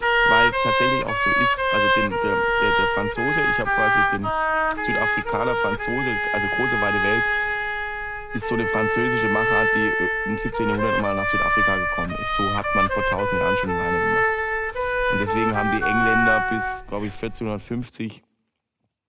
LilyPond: \new Staff \with { instrumentName = "oboe" } { \time 4/4 \tempo 4 = 114 ais'4 c''4 cis''4 c''4 | ais'2 gis'4 g'4 | dis'4 gis'4 ais'4 gis'4~ | gis'1 |
a'1 | ais'8 c''8 d''2 dis''4 | d''8 c''8 b'4 a'2 | b'4 a'8 g'8 fis'2 | }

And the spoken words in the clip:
weil es tatsächlich auch so ist. Also den, der, der, der Franzose, ich habe quasi den Südafrikaner Franzose, also große weite Welt, ist so eine französische Machart, die äh, im 17. Jahrhundert mal nach Südafrika gekommen ist. So hat man vor 1000 Jahren schon Weine gemacht. Und deswegen haben die Engländer bis, glaube ich, 1450